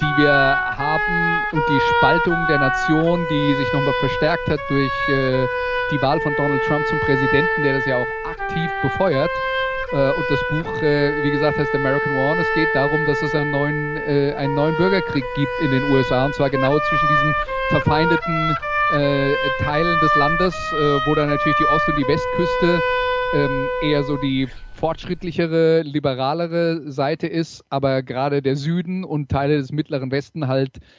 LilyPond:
\new Staff \with { instrumentName = "oboe" } { \time 4/4 \tempo 4 = 79 fis'4 gis'4 ais'4 fis'4 | b'2 cis''4 b'4 | a'2. g'4 | c''4 b'4 a'2~ |
a'2. ais'4 | b'4.~ b'16 c''16 d''4 c''8 ais'8 | e''8 d''8 c''4 d''4 dis''4 | d''4 b'2. | }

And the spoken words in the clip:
die wir haben und die Spaltung der Nation, die sich nochmal verstärkt hat durch äh, die Wahl von Donald Trump zum Präsidenten, der das ja auch aktiv befeuert. Äh, und das Buch, äh, wie gesagt, heißt American War. Und es geht darum, dass es einen neuen, äh, einen neuen Bürgerkrieg gibt in den USA. Und zwar genau zwischen diesen verfeindeten äh, Teilen des Landes, äh, wo dann natürlich die Ost- und die Westküste ähm, eher so die fortschrittlichere, liberalere Seite ist, aber gerade der Süden und Teile des mittleren Westen halt